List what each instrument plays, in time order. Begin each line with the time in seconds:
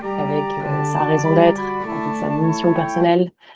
0.00 double bass G3, saxophone G4, trumpet D5, flute A#5
0.62 double bass D3, flute A5
0.93 saxophone F#4
1.21 double bass G3, saxophone G4, flute B5
1.40 flute A#5
1.55 saxophone F#4, flute B5
1.82 double bass A3, saxophone E4, flute A5
2.16 saxophone D4
2.42 saxophone E4, trumpet C#5
2.76 flute G5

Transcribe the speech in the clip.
avec sa raison d'être, avec sa mission personnelle,